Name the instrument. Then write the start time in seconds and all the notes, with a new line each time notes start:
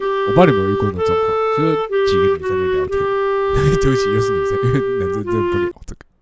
clarinet
0.00 G4
0.96 A4
1.89 G4
2.39 F#4
2.88 G4
5.23 F4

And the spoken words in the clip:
我不知道你们有遇过那种状况，就是几个女生在聊天，对不起，又是女生，因为男生真的不聊这个。